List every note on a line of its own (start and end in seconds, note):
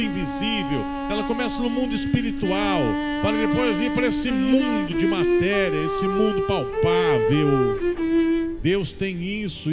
0.00 2.43 C#4
2.43 4.26 D4
4.26 4.57 C4
4.58 4.88 D4
4.92 5.17 E4
5.17 5.47 F4
5.51 6.72 G4
6.72 7.32 A4
7.32 7.78 G4
7.80 7.95 F4
7.97 8.59 E4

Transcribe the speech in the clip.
invisível, ela começa no mundo espiritual, para depois vir para esse mundo de matéria, esse mundo palpável. Deus tem isso